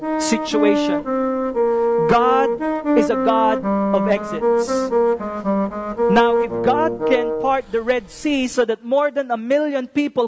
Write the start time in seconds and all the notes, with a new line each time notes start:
0.00 D#4
0.51 D4
1.04 C4
1.54 A#3
2.59 D#4
2.83 D4
3.09 C4
3.62 G3
4.14 G#3
4.39 A#3
4.66 C4
4.89 A#3
5.19 G#3
5.43 G3
5.69 G#3
5.96 A#3
6.48 A#2
6.98 D#3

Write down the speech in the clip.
situation. God is a God of exits. Now, if God can part the Red Sea so that more than a million people